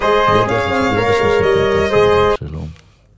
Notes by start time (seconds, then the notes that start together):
0.00 G#3 G#4 C5 D#5
0.46 C#4 C#5 F5
0.69 C4
0.96 A#3 A#4
1.18 G#3
1.42 G3 D#5
1.89 G#3 G#4 C5